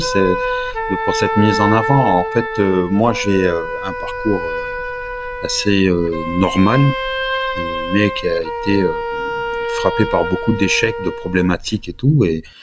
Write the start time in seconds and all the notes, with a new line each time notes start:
0.00 B4
0.74 A4
3.03 B4
6.10 C5
8.43 A#4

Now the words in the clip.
C'est pour cette mise en avant. En fait, euh, moi, j'ai euh, un parcours euh, assez normal, mais qui a été frappé par beaucoup d'échecs, de problématiques et tout. Et